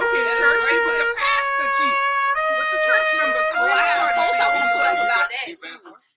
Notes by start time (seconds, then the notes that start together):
0.00 A#4
1.20 C#5
2.34 D#5
3.53 F5